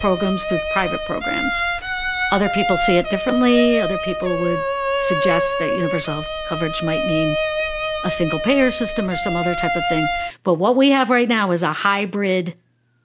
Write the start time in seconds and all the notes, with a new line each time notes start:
0.00 D#5
1.20 F5
1.81 F#5
2.43 F5
3.04 D#5
4.25 C#5
6.04 D#5
9.10 F5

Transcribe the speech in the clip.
programs, through private programs. Other people see it differently. Other people would suggest that universal health coverage might mean a single payer system or some other type of thing. But what we have right now is a hybrid